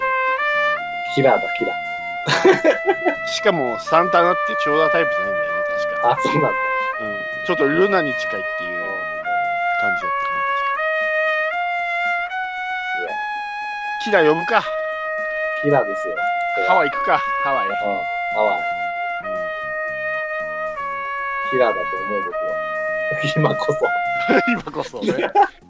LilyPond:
\new Staff \with { instrumentName = "trumpet" } { \time 4/4 \tempo 4 = 78 c''8 d''8 f''2 e''4~ | e''4 d''2. | c''4 dis''2. | f''4 cis''4 dis''4 f''4 |
fis''4 gis''2 dis''4~ | dis''4 f''4 cis''4 f''4~ | f''4 dis''2 cis''4~ | cis''4 dis''2 f''4 | }